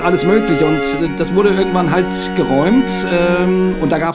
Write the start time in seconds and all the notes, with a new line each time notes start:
0.00 C#4 G#4 F5
1.03 F#3 A#4 F#5
3.59 D#4